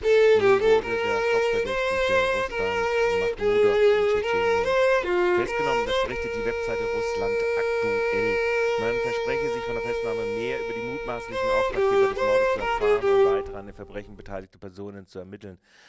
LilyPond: \new Staff \with { instrumentName = "violin" } { \time 4/4 \tempo 4 = 143 a'4 g'8 a'8 ais'2 | c''2 ais'2 | gis'2 ais'4 c''4 | f'4 ais'4 c''8 ais'4.~ |
ais'1~ | ais'1~ | ais'2. c''4 | g'4 c''4 ais'8 gis'8 g'4 | }